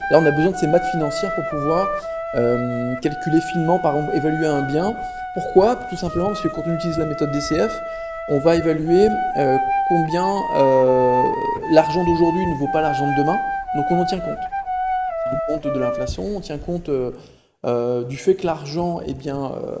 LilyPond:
\new Staff \with { instrumentName = "flute" } { \time 4/4 \tempo 4 = 119 g''4 fis''4 e''4 d''4 | e''2 fis''2~ | fis''1 | dis''4 e''2.~ |
e''4. fis''4 g''4. | a''8 ais''4 a''4 ais''8 a''4~ | a''4 g''2 fis''4 | e''8 fis''16 g''16 fis''4 e''4 d''4 | }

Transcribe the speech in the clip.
Là, on a besoin de ces maths financières pour pouvoir euh, calculer finement, par exemple, évaluer un bien. Pourquoi? Tout simplement parce que quand on utilise la méthode DCF, on va évaluer euh, combien euh, l'argent d'aujourd'hui ne vaut pas l'argent de demain. Donc on en tient compte. On tient compte de l'inflation, on tient compte du fait que l'argent, eh bien,